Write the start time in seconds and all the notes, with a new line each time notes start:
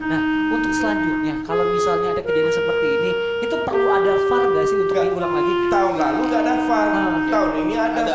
0.00 D#4
1.47 G#4
2.24 A#4
3.70 G4
5.18 F4
5.93 D#4